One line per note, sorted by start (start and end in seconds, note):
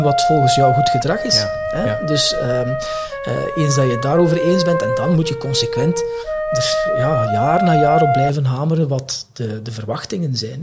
0.00 1.03 F5
1.05 3.09 D#5
3.09 4.12 C#5
4.14 5.17 C5
5.21 6.24 A#4
6.24 7.26 D#5
7.26 8.29 F5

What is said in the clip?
wat volgens jou goed gedrag is. Ja, hè? Ja. Dus um, eens dat je daarover eens bent, en dan moet je consequent dus ja, jaar na jaar op blijven hameren wat de, de verwachtingen zijn.